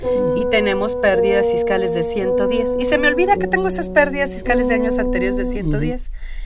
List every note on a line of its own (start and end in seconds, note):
0.02 1.11 B3
1.11 2.20 A#3
2.20 3.31 B3
3.33 4.44 F#3
4.45 5.57 B3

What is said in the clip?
y tenemos pérdidas fiscales de 110. Y se me olvida que tengo esas pérdidas fiscales de años anteriores de 110.